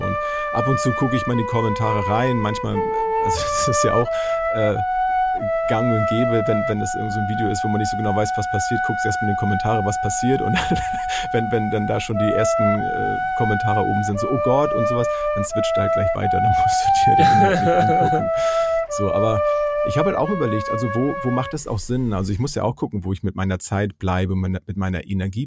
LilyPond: \new Staff \with { instrumentName = "flute" } { \time 4/4 \tempo 4 = 89 d''2 b'2 | a'4 d''4 e''4 fis''4 | e''2 fis''2~ | fis''1~ |
fis''2 e''4 fis''4~ | fis''4 d''2 e''4 | fis''4 g''4 fis''4 e''4 | d''2 cis''2 | }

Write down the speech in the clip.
Und ab und zu gucke ich mal in die Kommentare rein. Manchmal, äh, also es ist ja auch äh, gang und gäbe, wenn, wenn es irgend so ein Video ist, wo man nicht so genau weiß, was passiert, guckst erst mit den Kommentare, was passiert und wenn, wenn dann da schon die ersten äh, Kommentare oben sind, so, oh Gott und sowas, dann switcht halt gleich weiter, dann musst du dir das nicht angucken. So, aber ich habe halt auch überlegt, also wo, wo macht das auch Sinn? Also ich muss ja auch gucken, wo ich mit meiner Zeit bleibe, mit meiner Energie